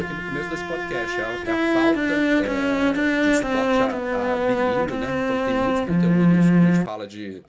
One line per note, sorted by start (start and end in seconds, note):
0.00 1.45 F4
1.45 1.94 E4
1.94 2.44 D4
2.46 2.95 C#4
2.95 3.42 D4
3.42 3.90 C4
3.90 4.88 B3
4.89 5.87 C4
5.87 6.86 F3